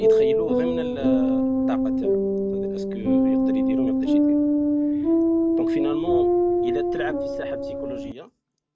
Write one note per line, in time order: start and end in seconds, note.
0.00 0.47 A3
0.47 0.98 B3
1.02 2.02 C4
2.02 3.04 G3
3.04 4.04 C4
4.04 5.03 D4
5.03 6.05 E4
6.07 7.09 F4
7.09 8.10 C#4